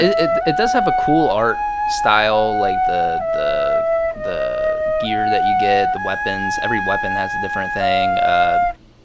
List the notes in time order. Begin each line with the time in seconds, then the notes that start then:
0.00 E5
0.40 F#5
1.36 G#5
2.29 F#5
3.20 E5
4.12 D#5
5.03 F#5
5.95 G#5
7.79 F5